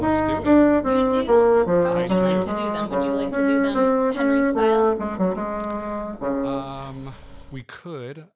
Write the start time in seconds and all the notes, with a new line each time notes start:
0.00 D#4
0.44 D4
0.83 C4
1.26 A#3
1.65 F3
2.08 F#3
2.46 G#3
2.89 C#3
3.30 C#4
3.73 C4
4.14 C#4
4.54 A3
4.99 G#3
5.18 F#3
5.35 G#3
6.20 C#3